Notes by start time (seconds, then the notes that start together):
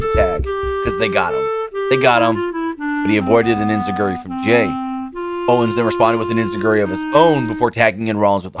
0.00 A4
0.43 G4
1.26 A4
1.71 G4
2.12 E4
2.33 F4
2.52 E4
2.77 D4
3.16 C4
3.39 B3
4.26 C4
5.12 F4
6.81 D#4